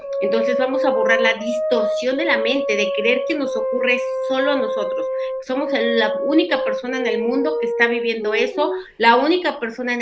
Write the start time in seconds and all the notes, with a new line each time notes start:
0.00 C#5
0.68 C5
1.37 D#5
2.07 C#5
3.42 C5
5.47 C#5
6.48 C5
6.82 A#4
8.17 G#4
8.51 F#4